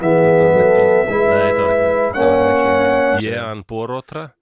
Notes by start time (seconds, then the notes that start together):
0.00 E3 B3 G#4 E5
0.52 F#3 A4
1.07 G#3 E4 B4
2.13 A#3 C#4 C#5 F#5